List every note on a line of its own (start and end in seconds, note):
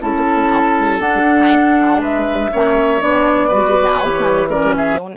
0.00 0.99 C#4
0.00 1.00 E4
0.00 2.00 A4
0.00 1.00 A5
0.99 1.99 D4
0.99 2.50 D4
0.99 2.00 F#5
2.00 2.50 G#3
2.00 2.50 B4
2.00 3.02 E5
2.51 3.01 A#3
2.51 3.00 C#4
2.51 3.48 C#5
3.00 4.01 B3
3.00 3.50 D4
3.00 3.98 D5
3.48 4.00 F#4
3.48 4.48 B4
3.98 4.98 E3
3.98 4.50 G4
3.98 4.47 C#5
4.49 4.98 C#4
4.49 4.74 A#4
4.49 4.75 D5
4.76 4.98 G#4
4.76 4.98 E5